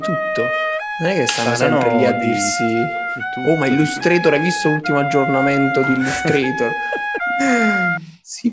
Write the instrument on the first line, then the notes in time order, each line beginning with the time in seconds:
trumpet
0.00 D#5
0.79 G#5
1.60 F5
3.19 F#5
4.00 G#5
4.83 F5
6.00 F#5
6.41 G#5
7.19 F5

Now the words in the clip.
tutto. Non è che stanno Parlano sempre lì a di- dirsi di tutto, Oh, ma di Illustrator, hai visto l'ultimo aggiornamento di Illustrator? si